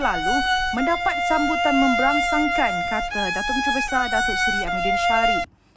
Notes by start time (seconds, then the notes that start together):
0.00 F#5
0.77 F5
3.10 G#5
3.88 F#5
4.66 F5